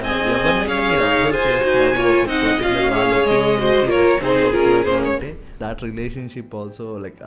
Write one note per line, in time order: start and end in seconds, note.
0.00 0.65 C4
0.00 1.60 G#4
0.00 0.67 D#5
0.00 0.67 G#5
0.67 0.98 C#4
0.67 1.32 C#5
0.67 1.32 F5
0.98 1.29 D#4
1.29 1.62 F4
1.29 1.94 C5
1.29 2.28 G#5
1.60 1.95 D#4
1.60 1.92 F#4
1.94 2.25 A#3
1.94 2.27 F4
1.94 2.26 C#5
2.25 2.57 C4
2.25 2.60 D#4
2.25 2.92 D#5
2.25 2.60 F#5
2.60 3.24 C#4
2.60 2.76 F4
2.60 3.26 F5
2.76 2.91 F#4
2.91 3.55 G#4
2.91 3.58 C#5
3.24 3.84 G#3
3.24 3.89 D#5
3.58 3.86 F#4
3.58 3.88 C5
3.84 4.17 A#3
3.84 4.18 F4
3.84 4.20 A#4
3.84 4.22 C#5
4.20 4.52 C4
4.20 4.52 D#4
4.20 5.19 G#4
4.20 4.52 C5
4.52 4.85 C#4
4.52 4.84 F4
4.52 4.84 A#4
4.84 5.18 A#3
4.84 5.20 C#4
4.84 5.00 C5
5.04 5.20 C#5